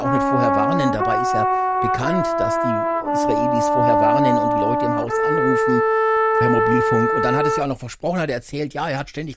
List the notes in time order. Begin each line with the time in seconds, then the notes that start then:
0.00 C#4
0.98 F#4
2.03 E4
3.04 D4
5.08 A4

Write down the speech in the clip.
auch nicht vorher warnen. Dabei ist ja bekannt, dass die Israelis vorher warnen und die Leute im Haus anrufen per Mobilfunk. Und dann hat es ja auch noch versprochen, hat er erzählt, ja, er hat ständig